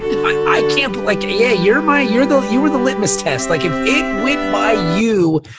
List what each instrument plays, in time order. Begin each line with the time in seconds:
0.00 cello D3, viola D4, violin F#4 A4
0.86 cello G3, violin G4 B4
3.33 cello C4, viola C4, violin E5
4.18 cello B3, viola D4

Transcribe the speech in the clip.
I, I can't like yeah, you're my you're the you were the litmus test. Like if it went by you,